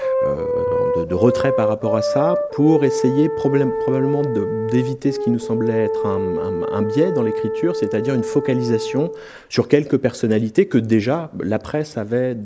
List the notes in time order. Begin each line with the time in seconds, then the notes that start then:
0.00 C5
0.36 B4
1.08 C5
1.80 D5
2.50 A4
5.02 G#4
5.39 A4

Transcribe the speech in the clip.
de, de, retrait par rapport à ça pour essayer problème, probablement d'éviter ce qui nous semblait être un, un, un biais dans l'écriture, c'est-à-dire une focalisation sur quelques personnalités que déjà la presse avait mm.